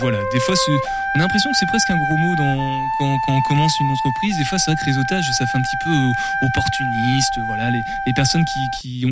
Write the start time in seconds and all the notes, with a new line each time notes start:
0.00 C5
0.84 G5
2.56 A5
4.29 G5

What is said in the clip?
Voilà. Des fois, on a l'impression que c'est presque un gros mot dans, quand, quand on commence une entreprise. Des fois, c'est vrai que réseautage, ça fait un petit peu opportuniste, voilà, les, personnes qui,